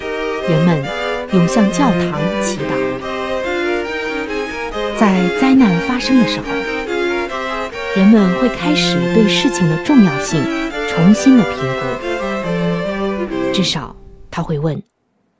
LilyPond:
<<
  \new Staff \with { instrumentName = "violin" } { \time 4/4 \tempo 4 = 140 dis''2 f''4 dis''8 d''8 | dis''4 d''4 c''4 dis''4 | f''4 g''4 gis''4 dis''4 | f''4 g''4 gis''4 g''4 |
f''4 e''4 g''4 e''4 | f''4 a''2 g''4 | a''8 g''8 f''4 g''8 f''8 e''4 | f''8 e''8 d''2 c''4 | }
  \new Staff \with { instrumentName = "violin" } { \time 4/4 ais'4 c''4 d''4 c''4~ | c''4 b'4 g'4 c''4~ | c''8 ais'4. gis'8 ais'8 c''8 ais'8 | gis'4 ais'4 c''4 ais'4 |
gis'8 ais'8 c''4 cis''4 c''4~ | c''2.~ c''8 d''8 | e''4 d''2 c''4~ | c''2~ c''8 b'8 g'4 | }
  \new Staff \with { instrumentName = "viola" } { \time 4/4 g'2 gis'4 g'4 | gis'8 f'8 d'8 dis'16 f'16 dis'4 g'4 | f'4 dis'2 gis'8 fis'8 | f'8 dis'8 cis'4 dis'4 cis'8 dis'8 |
f'4 g'8 gis'8 ais'4 g'4 | f'2. g'4 | e'4 a'4 g'2 | f'8 g'8 a'4 g'8. f'16 e'4 | }
  \new Staff \with { instrumentName = "cello" } { \time 4/4 dis'4 c'4 b4 c'4 | f4 g4 c4 c'4 | d'4 dis'8 cis'8 c'8 ais8 gis4 | cis'8 c'8 ais4 gis4 ais8 c'8 |
cis'4 c'4 ais4 c'4 | f2 f'4 e'8 d'8 | cis'4 d'8 c'8 b4 c'8 b8 | a8 g8 f4 g4 c4 | }
>>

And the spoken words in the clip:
人们涌向教堂祈祷。在灾难发生的时候，人们会开始对事情的重要性重新的评估。至少他会问